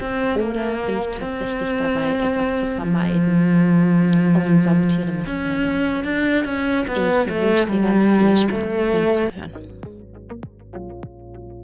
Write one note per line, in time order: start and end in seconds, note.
0.00 0.39 C4
0.39 1.20 A#3
1.20 2.81 C4
2.81 5.24 F3
5.26 6.04 C#4
6.04 6.44 D4
6.44 6.85 C#4
6.87 7.28 B3
7.29 7.67 A3
7.67 8.48 G3
8.51 9.30 A3